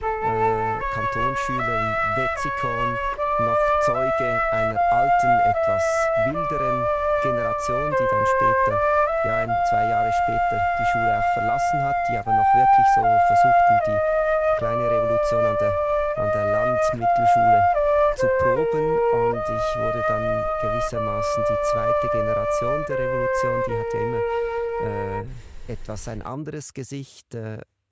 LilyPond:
\new Staff \with { instrumentName = "flute" } { \time 4/4 \tempo 4 = 76 a'4 cis''4 e''4 cis''4 | d''4 e''4 f''4 e''4 | d''2 c''4 d''8 e''8 | f''2.~ f''8 g''8~ |
g''8 f''4 dis''4 d''4.~ | d''8 dis''4 f''4 d''8 c''8 ais'8~ | ais'8 dis''2 d''4.~ | d''4 c''4 ais'2 | }